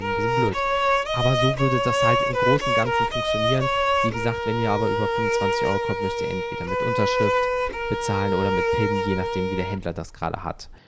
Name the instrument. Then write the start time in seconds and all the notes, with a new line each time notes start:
violin
0.00 A#4
0.53 C#5
1.05 D#5
1.57 C#5
2.33 B4
2.60 C#5
2.84 A#4
3.11 D#5
3.60 C#5
4.12 A#4
6.67 B4
7.72 A#4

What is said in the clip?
ein bisschen blöd. Aber so würde das halt im Großen und Ganzen funktionieren. Wie gesagt, wenn ihr aber über 25 Euro kommt, müsst ihr entweder mit Unterschrift bezahlen oder mit PIN, je nachdem, wie der Händler das gerade hat